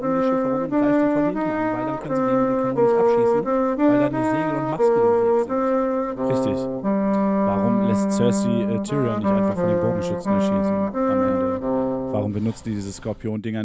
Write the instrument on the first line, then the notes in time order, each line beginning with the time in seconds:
bassoon
0.00 C4
0.70 D4
1.33 D#4
2.07 C4
2.75 A#3
3.44 C4
3.76 D4
4.11 D#4
4.77 A#3
5.48 C4
6.15 C3
6.82 G3
8.86 G#3
9.22 G3
9.55 F3
10.24 G3
10.92 C4
11.60 C3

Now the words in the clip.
um die Schiffe rum und greift die von hinten an? Weil dann können sie die mit den Kanonen nicht abschießen, weil dann die Segel und Masten im Weg sind. richtig. Warum lässt Cersei äh, Tyrion nicht einfach von den Bogenschützen erschießen am Ende? Warum benutzt die diese Skorpion-Dinger